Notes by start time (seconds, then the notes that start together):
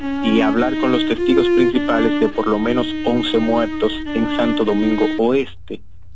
0.00 C#4
0.57 D#4
1.17 F4
1.73 D4
2.34 D#4
4.05 D4
4.65 D#4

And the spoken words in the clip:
y hablar con los testigos principales de por lo menos 11 muertos en Santo Domingo Oeste.